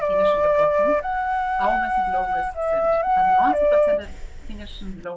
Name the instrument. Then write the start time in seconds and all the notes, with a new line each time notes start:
flute
0.00 D5
1.01 F#5
2.54 E5
3.02 F#5
3.52 D5